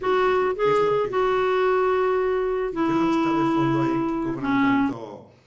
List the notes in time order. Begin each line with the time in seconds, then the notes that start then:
0.01 F#4
0.55 G#4
1.09 F#4
2.73 E4
4.39 C#4